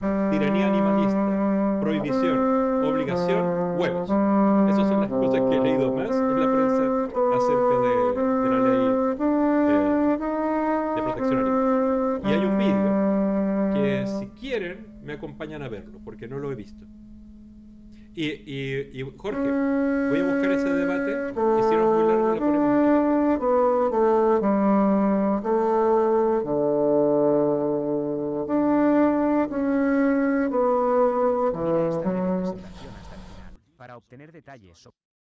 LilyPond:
\new Staff \with { instrumentName = "bassoon" } { \time 4/4 \tempo 4 = 59 g2 c'4 f4 | g4 c4 c'4 b4 | c'4 d'4 dis'4 c'4 | g2 gis2~ |
gis2. cis'4~ | cis'4 a4 d'4 b8 a8 | g4 a4 d2 | d'4 cis'4 b4 e8 fis8 | }